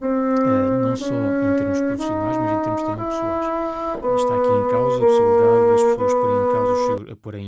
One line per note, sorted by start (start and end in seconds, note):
0.00 0.99 C4
0.99 1.97 C#4
1.97 2.97 D#4
2.97 3.97 E4
4.01 4.99 B3
4.99 5.97 A#3
5.97 6.97 B3